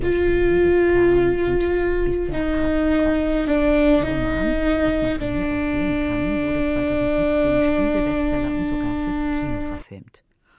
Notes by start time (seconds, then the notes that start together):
0.02 F4
2.32 D#4
3.47 D4
4.03 D#4
5.19 D4